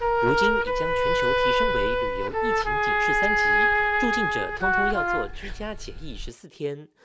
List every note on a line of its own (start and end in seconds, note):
0.00 0.65 A#4
0.65 2.30 B4
2.32 2.64 A4
2.64 4.60 G#4
4.60 4.93 F#4
4.93 5.26 F4